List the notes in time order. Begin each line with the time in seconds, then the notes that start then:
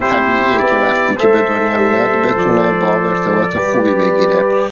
0.00 C4 E4 G4 C5
0.58 B3 D5
1.15 A3 A4 C5 E5
1.74 G3
2.35 F3 D5
3.53 G3 G4 B4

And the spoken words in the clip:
طبیعیه که وقتی که به دنیا میاد بتونه با آب ارتباط خوبی بگیره.